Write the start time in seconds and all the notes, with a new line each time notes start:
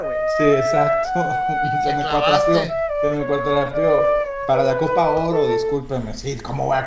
0.00 D#5
0.51 E5
1.04 F#5
2.11 D5
2.67 E5
2.88 D5
3.18 C#5
3.72 D5
4.25 C#5
4.52 B4
5.30 A4